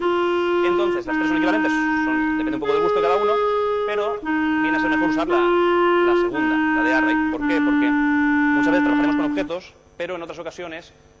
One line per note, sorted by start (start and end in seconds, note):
0.00 1.04 F4
1.04 2.61 D#4
2.61 4.19 G#4
4.22 5.26 D#4
5.26 6.30 F4
6.30 7.35 D#4
7.37 9.48 D4